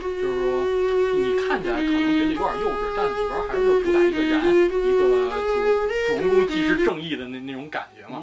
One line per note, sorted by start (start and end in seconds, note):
0.00 1.62 F#4
1.64 1.74 F4
1.74 2.33 D#4
2.35 3.53 G#4
3.53 3.82 F#4
3.85 4.12 F4
4.12 4.41 D#4
4.41 4.69 F4
4.69 5.28 F#4
5.30 5.89 G#4
5.89 6.18 A#4
6.18 6.48 F#4
6.48 6.77 D#4
6.77 6.89 F4